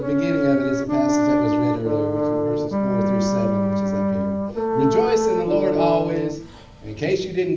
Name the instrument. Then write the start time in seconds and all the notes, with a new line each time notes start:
bassoon
0.00 C#4
0.87 D4
1.83 D3
2.69 G3
4.55 A3
5.45 D3